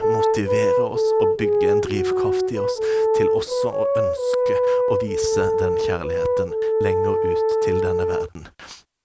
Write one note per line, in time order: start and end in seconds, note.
0.00 0.44 A4
0.45 0.91 B4
0.92 1.37 A4
1.37 1.83 G#4
1.84 2.53 F#4
2.53 2.76 B4
2.76 3.45 A4
3.47 3.70 B4
3.70 4.16 C#5
4.16 5.06 B4
5.06 5.99 A4
6.01 6.47 B4
6.47 8.28 A4